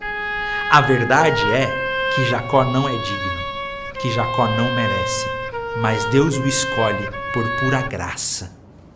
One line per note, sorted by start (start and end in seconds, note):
0.00 1.16 G#4
1.16 1.55 A#4
1.59 2.36 C5
2.36 3.94 C#5
3.95 5.52 C5
5.52 6.31 A#4
6.32 7.11 C5
7.12 7.90 C#5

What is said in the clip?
A verdade é que Jacó não é digno, que Jacó não merece, mas Deus o escolhe por pura graça.